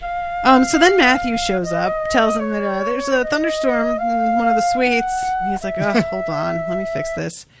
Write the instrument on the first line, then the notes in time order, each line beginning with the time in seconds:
flute
0.01 F5
1.62 D#5
2.39 C#5
3.20 D#5
3.98 F5
4.78 F#5
5.60 E5